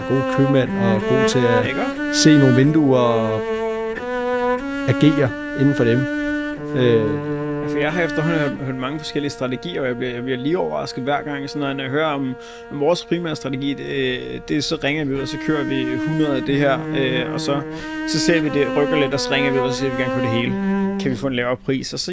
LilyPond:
\new Staff \with { instrumentName = "cello" } { \time 4/4 \tempo 4 = 91 c'4 g8 a8 b8 cis'8 d'4 | a2 b4 cis'4 | d'2 d2 | d'4 ais2.~ |
ais1~ | ais2. dis'4~ | dis'4 dis2 dis'4 | c'4 b4 c'4 g4 | }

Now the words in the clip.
gode købmænd og gode til at se nogle vinduer og agere inden for dem. Øh, Ja, for jeg har efterhånden hørt, hørt mange forskellige strategier, og jeg bliver, jeg bliver lige overrasket hver gang, sådan, når jeg hører om, om vores primære strategi, det, det så ringer vi ud, og så kører vi 100 af det her, øh, og så, så ser vi det rykker lidt, og så ringer vi ud, og så siger vi, vi gerne købe det hele. Kan vi få en lavere pris? Og så